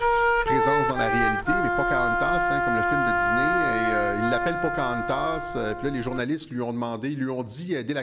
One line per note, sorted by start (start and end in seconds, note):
0.00 0.45 A#4
0.45 0.92 A4
0.94 1.42 G4
1.45 6.20 F4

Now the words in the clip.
présence dans la réalité, mais Pocahontas, hein, comme le film de Disney, et euh, il l'appelle Pocahontas. euh, puis là, les journalistes lui ont demandé, ils lui ont dit euh, dès la